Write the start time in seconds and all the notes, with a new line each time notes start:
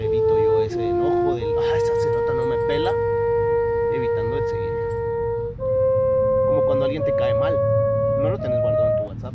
0.00 A4
0.69 F4
1.38 A#4
5.58 C5
6.97 C#5
8.38 D#5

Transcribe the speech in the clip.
evito yo ese enojo del, ah, esa cerota no me pela, evitando el seguirla. Como cuando alguien te cae mal, no lo tenés guardado en tu WhatsApp.